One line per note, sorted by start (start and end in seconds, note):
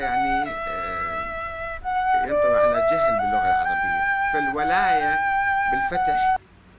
0.00 0.44 F#5
0.44 1.81 E5
1.81 2.27 F#5
2.28 2.73 D5
2.73 3.18 E5
3.18 3.63 F#5
3.63 4.54 G5
4.56 4.99 F#5
4.99 5.90 G5
5.91 6.36 F#5